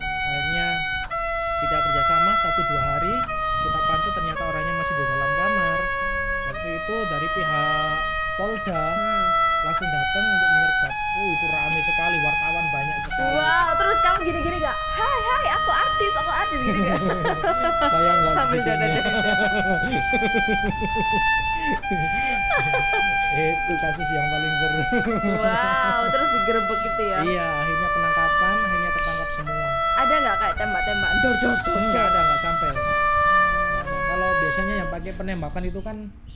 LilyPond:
\new Staff \with { instrumentName = "oboe" } { \time 4/4 \tempo 4 = 55 fis''4 e''2 dis''4 | cis''2 dis''2 | e''4 fis''4 gis''2 | fis''8 e''8 dis''2. |
e''4 fis''4~ fis''16 g''8. a''4 | g''2 fis''4 e''4~ | e''4 d''2 e''4 | fis''4 e''4 d''4 cis''4 | }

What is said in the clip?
akhirnya kita kerjasama satu dua hari kita pantau ternyata orangnya masih di dalam kamar waktu itu dari pihak Polda Hmm. langsung datang untuk menyergap uh itu rame sekali wartawan banyak sekali Wow, terus kamu gini-gini gak? Hai, hai, aku artis, aku artis gini gak? saya nggak Sambil segitunya. dada-dada. itu kasus yang paling seru Wow, terus digerebek gitu ya? Iya, akhirnya penangkapan, akhirnya tertangkap semua. Ada nggak kayak tembak-tembakan? Dor, dor, dor, Enggak dor. ada, enggak sampai. Hmm. Enggak ada. Kalau biasanya yang pakai penembakan itu kan